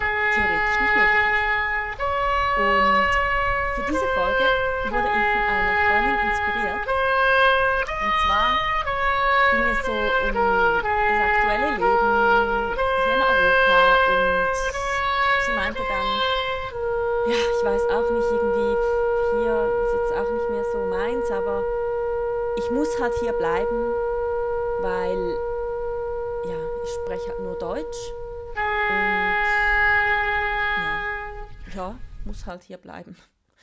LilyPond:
\new Staff \with { instrumentName = "oboe" } { \time 4/4 \tempo 4 = 61 gis'2 cis''2 | c''4 gis'2 c''4 | dis''4 cis''4 c''8 ais'8 gis'4 | ais'4 c''2 cis''4 |
c''4 ais'2.~ | ais'1~ | ais'1~ | ais'4 gis'2. | }